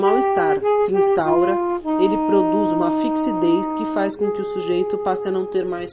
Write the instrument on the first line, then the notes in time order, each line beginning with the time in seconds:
saxophone
0.00 G4
0.59 G#4
0.89 G4
1.20 F4
1.80 D#4
4.13 G#4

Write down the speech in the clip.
mal-estar se instaura, ele produz uma fixidez que faz com que o sujeito passe a não ter mais